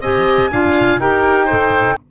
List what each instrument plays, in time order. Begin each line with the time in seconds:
0.00 bassoon C4, clarinet G4, oboe D#5, flute G#5
0.51 bassoon D4, clarinet F4, oboe F5
0.98 bassoon D#4, clarinet G4, oboe A#4, flute G5
1.45 clarinet A4, oboe C5